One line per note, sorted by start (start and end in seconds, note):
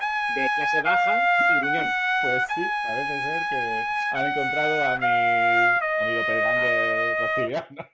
0.00 0.83 G#5
0.85 1.62 F5
1.62 2.46 F#5
2.48 4.15 G#5
4.15 4.98 F#5
5.01 5.81 F5
5.81 7.47 D#5